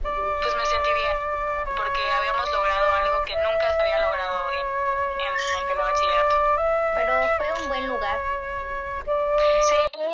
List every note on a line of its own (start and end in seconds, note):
0.03 1.65 D5
1.65 2.43 C#5
2.43 3.25 D5
3.31 4.11 E5
4.11 5.75 C#5
5.75 6.57 D5
6.57 7.38 E5
7.38 9.02 C#5
9.06 9.87 D5